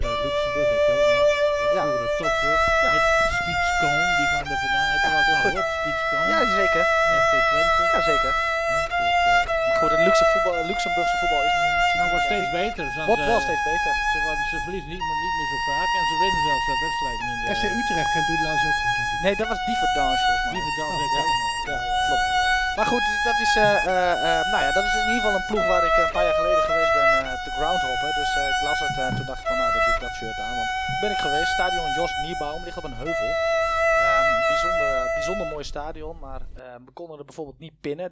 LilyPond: \new Staff \with { instrumentName = "violin" } { \time 4/4 \tempo 4 = 54 d''2 e''4 f''4 | g''4 e''2. | f''8 e''4 f''2 gis''8~ | gis''4. ais''2 gis''8~ |
gis''4. fis''4 ais''4 fis''8~ | fis''8 gis''4 fis''4. e''8 dis''8 | e''8 fis''2 e''8 fis''4~ | fis''4.~ fis''16 e''2~ e''16 | }